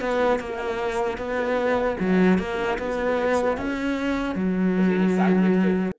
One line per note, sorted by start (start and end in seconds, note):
0.00 0.39 B3
0.39 1.17 A#3
1.17 1.96 B3
2.00 2.38 F#3
2.38 2.77 A#3
2.78 3.57 B3
3.57 4.35 C#4
4.35 5.92 F#3